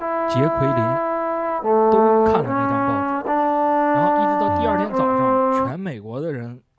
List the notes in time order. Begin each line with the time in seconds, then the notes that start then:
0.00 E4
1.62 A3
2.44 C#4
3.27 D4
4.89 C4